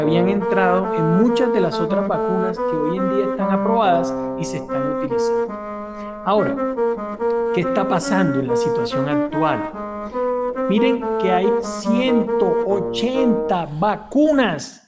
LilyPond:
\new Staff \with { instrumentName = "bassoon" } { \time 4/4 \tempo 4 = 142 ais,4 ais4 a4 ais4 | a8 g8 a4 b4 c'4 | g4 c2 c'4 | ais4 gis2 cis'8 c'8 |
ais8 gis8 ais4 c'4 cis'4 | ais4 c'8 d'8 dis'4 gis4 | b4 c'8 ais8 a4 ais8 gis8 | g8 dis8 ais4 ais,4 dis4 | }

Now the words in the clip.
habían entrado en muchas de las otras vacunas que hoy en día están aprobadas y se están utilizando. Ahora, ¿qué está pasando en la situación actual? Miren que hay 180 vacunas